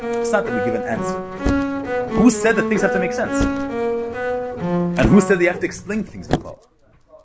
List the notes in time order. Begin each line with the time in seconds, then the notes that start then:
0.00 A#3
0.47 B3
0.96 F#3
1.38 C#4
1.85 B3
2.09 A3
2.31 G#3
2.52 A3
2.79 B3
3.25 C#4
3.69 A#3
4.13 B3
4.60 F3
5.08 F#3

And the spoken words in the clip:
It's not that we give an answer. Who said that things have to make sense? And who said they have to explain things before?